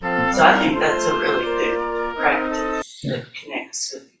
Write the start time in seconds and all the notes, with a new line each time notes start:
0.01 F3 C4 A4 F5
0.31 G3 A#4
0.70 A3 F4 C5
1.42 A#3 D5
1.79 A#4
2.15 C4 D#4 D#5
2.50 A4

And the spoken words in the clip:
Mm. So I think that's a really good practice that connects with